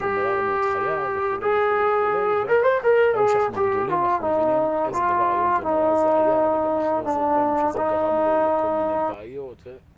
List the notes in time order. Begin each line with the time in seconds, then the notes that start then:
0.00 G4
1.41 G#4
2.47 A#4
2.63 C5
2.83 A#4
3.15 G#4
3.56 G4
3.89 F4
4.21 D#4
4.93 F4
5.62 D#4
7.04 D4
7.76 D#4